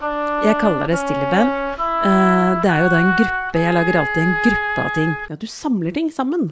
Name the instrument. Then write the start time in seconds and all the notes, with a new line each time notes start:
oboe
0.00 D4
0.90 C#4
1.77 E4
2.67 F#4
3.53 G#4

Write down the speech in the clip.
Jeg kaller det stilleben. Uh, det er jo da en gruppe Jeg lager alltid en gruppe av ting. Ja, Du samler ting sammen?